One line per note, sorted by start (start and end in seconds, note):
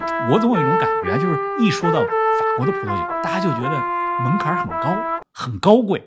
0.00 0.50 E4
0.53 1.03 A4
1.03 1.81 G4
1.83 1.95 A4
1.95 2.08 A#4
2.08 2.61 A4
2.62 2.87 G4
2.87 3.09 F4
3.09 3.61 E4
3.62 4.67 F4
4.70 5.22 E4